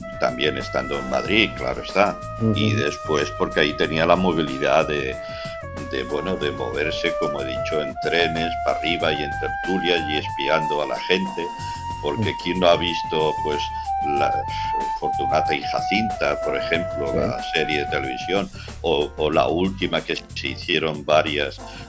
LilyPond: \new Staff \with { instrumentName = "flute" } { \time 4/4 \tempo 4 = 104 e''2. dis''4~ | dis''1~ | dis''8. e''4 cis''2 d''16~ | d''8. e''4 f''2 g''16~ |
g''4.~ g''16 a''4 ais''4~ ais''16~ | ais''2 a''2 | g''4 a''4 g''4 fis''4 | e''2 fis''2 | }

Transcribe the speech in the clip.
también estando en Madrid, claro está. Y después porque ahí tenía la movilidad de, de, bueno, de moverse, como he dicho, en trenes, para arriba y en tertulias y espiando a la gente, porque quién no ha visto, pues, la Fortunata y Jacinta, por ejemplo, Sí. la serie de televisión, o, o la última que se hicieron varias